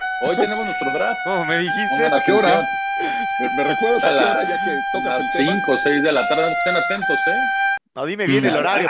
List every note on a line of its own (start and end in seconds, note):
0.00 1.64 F#5
1.66 6.15 G5
6.15 6.97 F5
7.00 7.77 G5